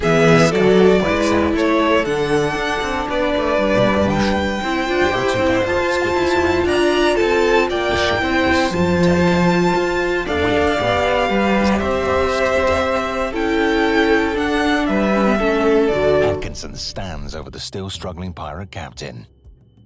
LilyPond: <<
  \new Staff \with { instrumentName = "violin" } { \time 4/4 \tempo 4 = 117 e''4 d''2 cis''4 | fis''2 d''2 | g''2. a''4~ | a''4 ais''4 a''4 g''4~ |
g''4 a''2. | f''2. e''4~ | e''2 g''2 | fis''4 e''2 d''4 | }
  \new Staff \with { instrumentName = "violin" } { \time 4/4 gis'4 a'4 b'4 a'4~ | a'2 b'2~ | b'4 c''2.~ | c''4 d''4 a'4 d''4 |
c''1 | d''2 b'4 c''4~ | c''2 a'2~ | a'4 b'4 a'2 | }
  \new Staff \with { instrumentName = "viola" } { \time 4/4 b4 fis'4 e'2 | d'1~ | d'4 e'8 f'8 g'8 e'8 f'4~ | f'1 |
e'4 f'2. | a'4 g'2.~ | g'2 e'2 | d'4. cis'16 b16 cis'4 fis'4 | }
  \new Staff \with { instrumentName = "cello" } { \time 4/4 e4 fis4 gis4 a4 | d4 d'8 c'8 b8 a8 g4~ | g4 c'8 d'8 e'8 c'8 f'4 | e'4 d'4 c'4 ais4 |
c'4 f2 f'4 | d'4 b4 g4 c'4~ | c'2 cis'2 | d'4 g4 a4 d4 | }
>>